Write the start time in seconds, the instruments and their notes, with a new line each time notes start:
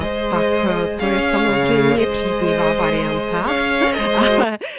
0.00 cello G#3, viola G#4, violin C5 D#5
0.98 cello C#4, violin C#5 F5
1.47 cello C#3
1.97 cello G#3, violin C5 D#5
3.45 cello C#4, violin C#5 F5
3.92 cello G#3, violin C5 D#5
4.23 viola F#4